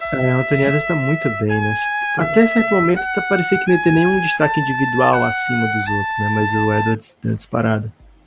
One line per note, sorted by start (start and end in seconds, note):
0.00 1.46 E5
1.48 2.19 G#5
2.19 2.92 E5
2.95 3.66 F#5
3.66 4.39 G#5
4.40 5.12 A5
5.12 5.85 F#5
5.85 6.95 A5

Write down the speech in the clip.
É, o Anthony Edwards tá muito bem, né? Até certo momento tá parecia que não ia ter nenhum destaque individual acima dos outros, né? Mas o Edwards deu uma disparada.